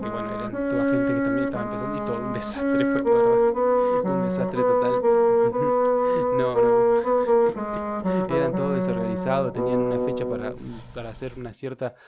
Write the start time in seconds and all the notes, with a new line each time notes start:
0.00 G#3
0.51 C#4
1.54 G#3
2.54 C#4
3.04 A#3
3.53 B3
4.02 F#3
4.53 B3
5.01 A#3
5.51 B3
6.53 A#3
7.02 B3
7.25 A#3
7.55 G#3
8.03 F#3
8.28 E3
8.51 F#3
9.53 B2